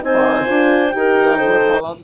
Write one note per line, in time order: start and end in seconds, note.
0.00 0.47 C4
0.00 0.44 D#4
0.00 0.94 C5
0.00 0.90 G#5
0.44 0.93 D4
0.44 0.89 F4
0.90 1.81 D#4
0.90 1.36 G4
0.90 1.79 G5
0.96 1.36 A#4
1.36 1.81 A4
1.36 1.81 C5